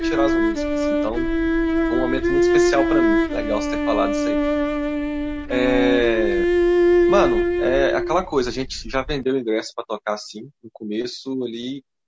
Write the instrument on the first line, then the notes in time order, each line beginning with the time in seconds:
viola
0.00 E4
0.55 D4
1.14 E4
2.22 F4
2.75 E4
3.29 D4
5.49 C#4
6.02 F4